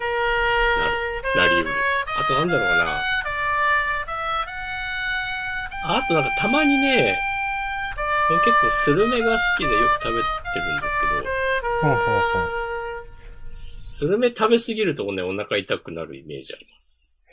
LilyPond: \new Staff \with { instrumentName = "oboe" } { \time 4/4 \tempo 4 = 147 ais'2. c''4 | cis''4 dis''4 f''4 fis''4 | d''2 e''4 fis''4~ | fis''2 g''2~ |
g''2.~ g''8 d''8~ | d''2 dis''8 f''4 d''8~ | d''8 dis''4 f''4 d''4 c''8~ | c''8 ais'2.~ ais'8 | }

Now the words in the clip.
なる。なりうる。あとなんだろうな。あとなんかたまにね、結構スルメが好きでよく食べてるんですけど、ほうほうほスルメ食べすぎるとね、お腹痛くなるイメージあります。